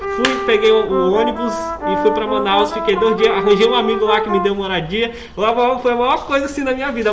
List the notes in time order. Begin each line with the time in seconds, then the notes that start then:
0.00 G4
0.89 C4
1.13 D4
1.34 E4
1.80 D4
2.24 C4
2.50 D4
2.70 E4
2.95 F4
3.17 G4
4.05 A4
4.28 F4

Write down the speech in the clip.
Fui, peguei o, o ônibus e fui pra Manaus, fiquei dois dias, arranjei um amigo lá que me deu moradia. Lá foi a maior coisa assim na minha vida.